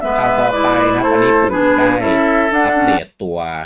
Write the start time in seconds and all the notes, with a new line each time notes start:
0.00 G#3 B3 B4 E5
0.50 E4 D5
1.01 A3 A4 C5
1.49 B3 D4 G#4 B4
1.99 C#4 E4 A4 E5
2.51 D4 F#5
2.74 C#4